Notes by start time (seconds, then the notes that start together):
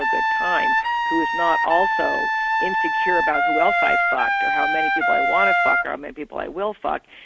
0.00 A5
0.84 A#5
1.69 A5
3.33 F5
4.17 G5
5.00 F5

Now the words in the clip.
a good time, who is not also insecure about who else I fucked or how many people I want to fuck or how many people I will fuck,